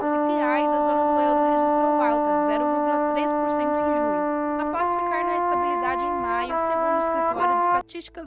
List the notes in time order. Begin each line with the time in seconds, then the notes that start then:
0.00 D4
4.78 F4
6.49 E4
7.39 F4